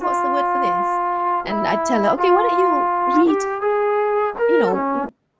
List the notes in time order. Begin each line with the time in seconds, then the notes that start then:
0.00 F4
1.48 E4
2.18 F4
3.27 G4
3.61 G#4
4.38 A#4
4.72 C#4